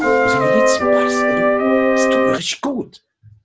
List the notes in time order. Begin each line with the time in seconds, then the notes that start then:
0.00 A3 C4 C5 F5
0.40 D#5
0.79 B3 G4 D5
1.58 C4 C5 D#5